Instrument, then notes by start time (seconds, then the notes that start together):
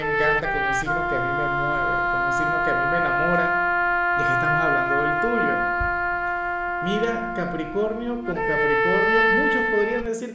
oboe
0.00 A4
0.42 G4
0.84 F4
8.35 A4